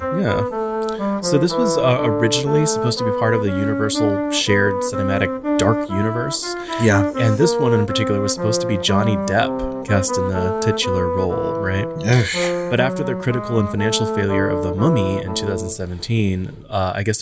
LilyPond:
\new Staff \with { instrumentName = "bassoon" } { \time 4/4 \tempo 4 = 122 c'8 b8 a4 g8 f8 e4 | d4 a4 b4 cis'4 | d'4 b4 c'4 d'4 | e'4 f'8 e'8 d'8 c'8 ais4 |
c'4 f4 g4 c4 | c'8 b8 a4 b4 e4~ | e4 f4 fis4 gis4 | a4 d4 e4 a,4 | }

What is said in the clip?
Yeah. So this was uh, originally supposed to be part of the Universal shared cinematic dark universe. Yeah. And this one in particular was supposed to be Johnny Depp cast in the titular role, right? Ugh. But after the critical and financial failure of The Mummy in 2017, uh, I guess